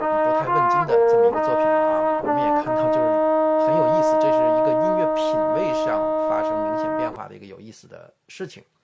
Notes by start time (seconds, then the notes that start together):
0.00 D#4
0.45 F4
0.87 A#3
1.34 D#4
2.25 D4
2.64 D#4